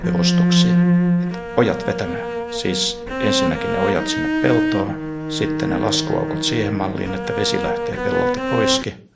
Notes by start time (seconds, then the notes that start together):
0.02 F3
1.30 A#3
3.09 C4
3.53 A#3
3.96 D#4
4.87 D#3
7.05 A#3
7.96 B3
8.37 C4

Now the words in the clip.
perustuksia. Et ojat vetämään. Siis ensinnäkin ne ojat sinne peltoon, sitten ne laskuaukot siihen malliin, että vesi lähtee pellolta poiski.